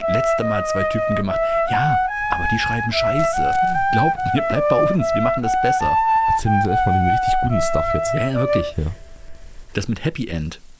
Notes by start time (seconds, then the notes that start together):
0.00 E5
0.40 D#5
1.27 E5
1.66 F#5
2.07 G#5
2.91 E5
3.32 F#5
3.73 G5
4.15 F#5
4.36 E5
4.54 D5
4.98 E5
5.41 F#5
5.79 A5
6.45 G5
6.66 F#5
7.49 E5
8.33 D5